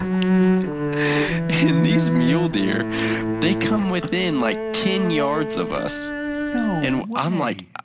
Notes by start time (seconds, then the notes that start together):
0.00 F#3
0.66 D3
1.28 E3
2.52 A2
3.83 A3
5.75 D4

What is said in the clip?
and these mule deer, they come within like ten yards of us, No. and I'm like,